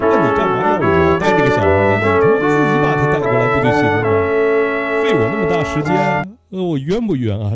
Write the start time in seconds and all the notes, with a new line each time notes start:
0.00 A3 C#4 E4 A4
0.19 G#3
0.37 F#3 F#4
0.61 D4
0.80 E3 E4 G4 C#5
1.20 F#3 D4 A4 D5
1.61 G3 B4 E5
1.99 A3 C#4 A4
2.21 D5
2.38 D3 F#4
3.21 C#4 E4 E5
3.61 D4 F#5
4.02 A3 C#4 E5
5.83 D3 D4 F5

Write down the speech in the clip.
那你干嘛要我带这个小孩呢？你他妈自己把他带过来不就行了吗？费我那么大时间，呃，我冤不冤啊？